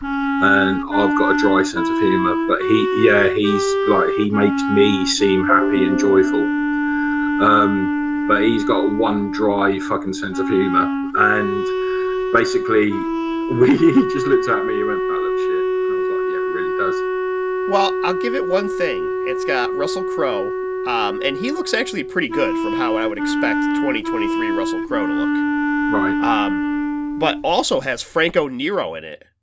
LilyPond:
\new Staff \with { instrumentName = "clarinet" } { \time 4/4 \tempo 4 = 70 cis'4 d'4 e'4 fis'4 | g'4 cis'4 d'2~ | d'1 | cis'4 fis'2 e'4 |
fis'1~ | fis'1~ | fis'2 e'4 d'4 | e'4 d'2. | }